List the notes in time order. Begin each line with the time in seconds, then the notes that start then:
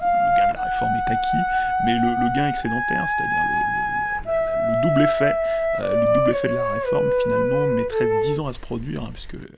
0.00 F5
0.55 F#5
2.63 G#5
4.25 E5
5.82 D5
6.32 C#5
6.84 B4
7.89 A4